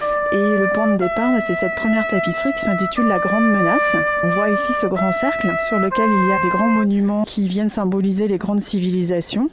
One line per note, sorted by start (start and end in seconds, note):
0.00 0.98 D5
1.00 2.95 E5
2.95 4.92 D5
4.95 5.90 E5
5.90 6.89 C5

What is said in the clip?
Et le point de départ, bah, c'est cette première tapisserie qui s'intitule La Grande Menace. On voit ici ce grand cercle sur lequel il y a des grands monuments qui viennent symboliser les grandes civilisations.